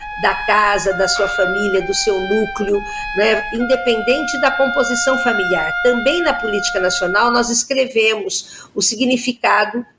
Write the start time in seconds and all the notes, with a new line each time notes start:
0.00 G#5
0.89 F5
1.79 G5
2.73 G#5
3.59 F5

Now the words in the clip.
da casa, da sua família, do seu núcleo, né? independente da composição familiar. Também na política nacional nós escrevemos o significado